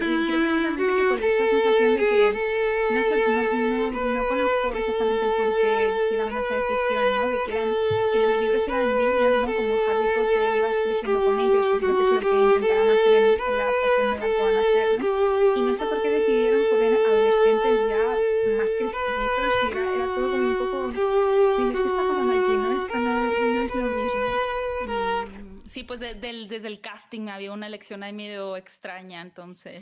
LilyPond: \new Staff \with { instrumentName = "violin" } { \time 4/4 \tempo 4 = 76 e'4 fis'8 a'4 gis'8 a'4~ | a'4 b'4 a'2 | b'4. a'4. b'4 | a'2 g'4 fis'8 g'8 |
a'4 b'4 a'4 g'4 | a'1 | b'4 fis'4. g'4 fis'8~ | fis'4 ais'4 b'4. ais'8 | }